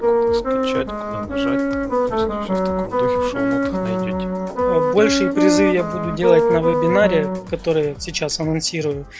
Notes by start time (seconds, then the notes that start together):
0.00 A#3
0.43 C4
0.86 G#3
1.28 C#4
1.88 B3
2.09 A3
2.28 G#3
2.47 F#3
2.90 B3
3.32 C#4
3.71 F#3
4.54 B3
4.96 C#4
5.34 D4
5.76 G#3
6.21 A#3
6.60 B3
7.00 F#3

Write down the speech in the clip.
куда скачать, куда нажать. Там, то есть все в таком духе в шоу-нотах найдете. Э, больший призыв я буду делать на вебинаре, который сейчас анонсирую.